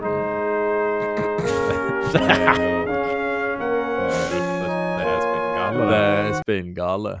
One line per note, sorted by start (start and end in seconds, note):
0.00 1.42 G#3
0.00 1.43 D#4
0.00 1.80 G#4
0.00 1.43 C5
1.42 2.13 A#3
1.42 2.15 C#4
1.42 2.14 A#4
1.80 2.16 G4
2.13 2.85 C4
2.13 2.86 D#4
2.13 3.59 G#4
2.13 2.86 D#5
2.85 3.57 C#4
2.85 4.66 C#4
2.85 3.57 F5
3.59 4.29 A#3
3.59 3.94 A#4
3.59 4.30 F#5
3.94 4.29 C5
4.29 5.00 F3
4.29 6.06 C#5
4.29 5.71 G#5
4.66 5.02 D#4
5.01 5.71 A#3
5.01 5.74 F4
5.71 6.42 D#3
5.71 6.42 F#4
5.71 6.42 F#5
6.06 6.42 C5